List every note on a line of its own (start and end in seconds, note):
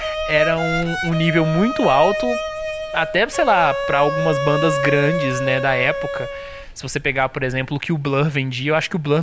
0.00 0.56 D#5
0.57 0.84 F5
0.85 1.11 F#5
1.11 3.31 D#5
3.31 6.65 C#5